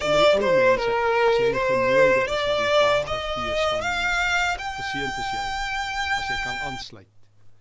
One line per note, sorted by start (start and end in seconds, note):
0.00 0.38 D5
0.41 0.77 C5
0.77 1.53 A#4
1.53 2.27 C5
2.27 3.03 D5
3.07 3.81 D#5
3.81 4.57 F5
4.58 6.82 G5